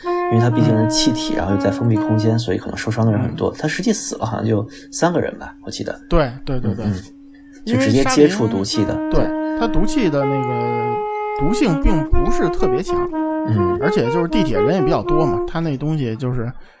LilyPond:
\new Staff \with { instrumentName = "saxophone" } { \time 4/4 \tempo 4 = 124 f'4 dis'2 cis'4 | dis'4 cis'2.~ | cis'1~ | cis'1~ |
cis'2 dis'2~ | dis'4 gis'2. | cis'8 dis'8 f'4 fis'8 f'8 dis'4 | f'8 gis'8 ais'8 dis'8 gis'8 fis'8 f'4 | }